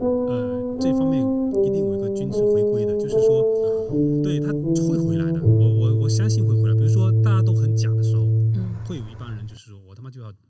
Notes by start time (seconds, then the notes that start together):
0.00 B3
0.78 C4
1.52 G3
2.31 G#3
3.10 A3
3.90 D3
4.62 E3
5.44 A2